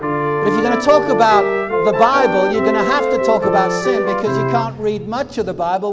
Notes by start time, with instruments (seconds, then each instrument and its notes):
0.00 tuba D3, trombone F4, horn A4, trumpet D5
0.42 tuba D4
0.63 tuba C4, trombone E4
0.84 tuba A#3, trombone D4, horn G4
1.04 tuba A3, horn F4
1.25 tuba G3, trombone G4, horn A#4, trumpet E5
1.68 tuba A3, trombone F4, horn C5, trumpet F5
1.92 trombone E4, trumpet A5
2.11 tuba B3, trombone D4, horn G4, trumpet G5
2.53 trombone C4, tuba C4, trumpet E5
2.79 tuba B3
2.96 tuba A3, horn C5, trumpet F5
3.18 tuba G3, trumpet E5
3.41 tuba F3, trombone A4, trumpet D5
3.82 tuba G3, trombone G4, horn B4
4.04 trombone F4
4.24 tuba C3, trombone E4, horn G4, trumpet C5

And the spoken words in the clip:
But if you're going to talk about the Bible, you're going to have to talk about sin because you can't read much of the Bible